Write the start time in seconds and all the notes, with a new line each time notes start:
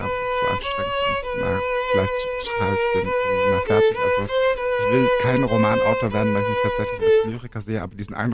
0.00 B4
0.62 C#5
1.23 B4
2.45 A#4
3.04 B4
3.67 A4
3.94 B4
4.28 C5
4.56 B4
5.46 C5
6.10 B4
6.99 A4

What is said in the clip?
aber es ist so anstrengend und na, vielleicht schreibe ich den irgendwann mal fertig. Also ich will kein Romanautor werden, weil ich mich tatsächlich als Lyriker sehe, aber diesen einen